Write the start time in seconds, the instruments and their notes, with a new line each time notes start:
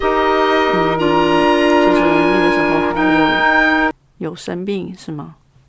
0.00 bassoon D#4, clarinet G4, saxophone A#4, oboe D#5
0.98 bassoon D4, clarinet F4, oboe A#5
1.95 oboe G#5
2.94 clarinet D#4, bassoon D#4, oboe G5